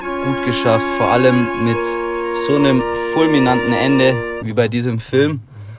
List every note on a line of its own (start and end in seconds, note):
0.00 1.67 C#4
0.00 4.43 F4
0.00 2.78 C#5
0.00 2.23 G#5
1.71 4.43 A#3
2.23 4.43 A#5
2.78 4.43 D5